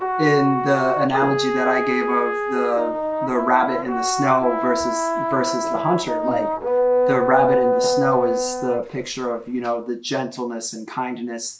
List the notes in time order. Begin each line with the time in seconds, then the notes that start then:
0.00 F#4
1.13 G#4
2.76 D#4
3.31 E4
3.87 F#4
4.41 E4
6.06 D#4
6.62 B3